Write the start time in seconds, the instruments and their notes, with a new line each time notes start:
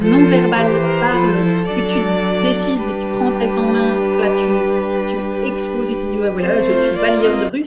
0.00 cello F3, viola F4, violin A4 C5
0.55 cello E3, viola G4, violin G4
0.82 violin A#4
1.09 cello F3, viola F4, violin A4
1.36 viola E4
1.64 cello F#3, viola D4, violin D5
2.75 cello G3, violin G4 B4
6.40 cello A3, viola C4, violin C5
6.68 violin F4
6.94 viola A#3, cello A#3, violin D5
7.20 viola C4, violin D#5